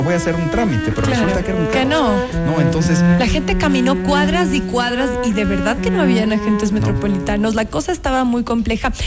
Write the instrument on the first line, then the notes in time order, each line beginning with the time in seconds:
cello
0.00 E4
0.69 D#4
0.93 C#4
1.14 B3
1.41 A3
1.83 B3
2.31 E3
2.78 F3
3.21 F#3
4.85 B3
5.32 C#4
5.77 F#3
6.25 G#3
6.69 C#3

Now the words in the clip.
voy a hacer un trámite, pero Claro, resulta que era un que caos. no. No, entonces, La gente caminó cuadras y cuadras y de verdad que no habían agentes No. metropolitanos. La cosa estaba muy compleja.